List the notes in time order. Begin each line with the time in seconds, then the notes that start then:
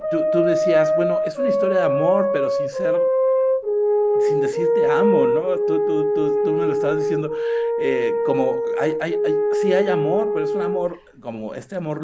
0.00 D#5
1.35 C#5
2.72 C5
3.63 G#4
4.52 A#4
5.43 G#4
7.26 A#4
9.07 G#4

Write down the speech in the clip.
tú, tú, decías, bueno, es una historia de amor, pero sin ser, sin decir te amo, ¿no? Tú, tú, tú, tú me lo estabas diciendo, eh, como, hay, hay, hay, sí hay amor, pero es un amor, como este amor